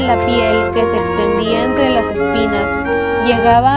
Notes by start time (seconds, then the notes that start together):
0.00 A3 F4 C5 F5
0.72 A#3 A#4 C#5
1.43 C4 D#4 G#4 D#5
2.12 C#4 F5
2.84 A#3 A#4 G5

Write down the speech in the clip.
la piel que se extendía entre las espinas llegaba